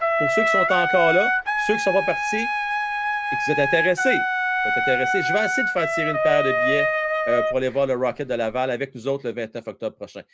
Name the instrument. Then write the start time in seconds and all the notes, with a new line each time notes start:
trumpet
0.00 E5
0.68 F#5
1.45 G#5
3.96 F#5
5.77 E5
6.13 D#5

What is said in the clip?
pour ceux qui sont encore là, ceux qui ne sont pas partis et qui sont intéressés, faut être intéressé, je vais essayer de faire tirer une paire de billets euh, pour aller voir le Rocket de Laval avec nous autres le 29 octobre prochain.